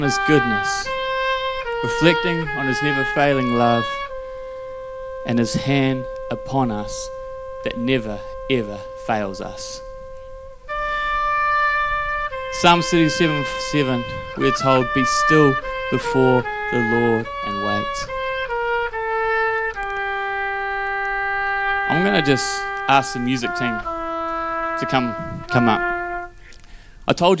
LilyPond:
\new Staff \with { instrumentName = "oboe" } { \time 4/4 \tempo 4 = 73 g'4 c''4 ais'4 gis'4 | cis''4 c''2.~ | c''1~ | c''4 d''2 c''4~ |
c''4. d''16 e''16 d''4 c''8 ais'8 | gis'4 cis''4 c''8 ais'8 a'4 | g'1~ | g'8 f'8 e'2 f'4 | }